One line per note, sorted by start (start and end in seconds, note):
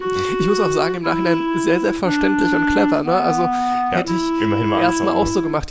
0.00 1.00 F#4
1.00 2.02 E4
2.03 3.03 D4
3.03 4.04 B3
4.04 5.57 E4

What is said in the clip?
Ich muss auch sagen, im Nachhinein sehr, sehr verständlich und clever, ne? Also ja, hätte ich erstmal auch ne? so gemacht.